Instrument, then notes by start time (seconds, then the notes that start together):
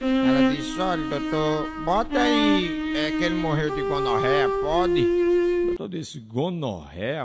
viola
0.01 C4
0.53 D#4
2.10 D4
2.62 D#4
3.68 G4
4.72 F4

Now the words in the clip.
Ela disse, olha, doutor, bota aí é, que ele morreu de gonorreia, pode? O doutor disse, gonorreia?